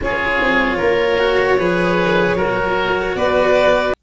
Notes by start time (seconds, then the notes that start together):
0.01 C#4 F4 G#4 C#5
0.40 C4
0.77 A#3 A#4
1.18 F#4
1.58 F3 G#4 B4
2.34 F#3 F#4 A#4
3.15 B3 B4 D5